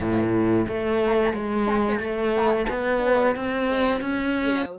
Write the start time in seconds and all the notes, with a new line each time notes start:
0.00 A2
0.68 A3
1.33 G#3
1.99 A3
2.68 B3
3.35 C4
4.00 C#4